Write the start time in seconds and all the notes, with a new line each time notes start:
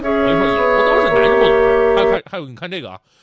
0.00 C#4 G#4 C#5 E5
0.56 B3
1.09 A#3 G4